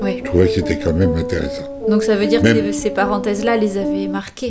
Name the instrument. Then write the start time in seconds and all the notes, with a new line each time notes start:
tuba
0.00 B3
0.22 C#4
0.40 A3
0.61 D4
0.79 C#4
1.01 B3
1.41 C#4
1.81 A3
2.21 D4
2.79 C#4
2.99 B3
3.37 C#4
3.81 D4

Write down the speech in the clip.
Oui. Je trouvais que c'était quand même intéressant. Donc ça veut dire Même- que ces parenthèses-là les avaient marquées.